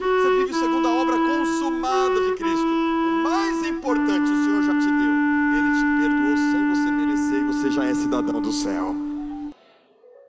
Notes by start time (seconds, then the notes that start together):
0.00 F#4
0.49 E4
1.88 F#4
2.39 E4
3.82 D4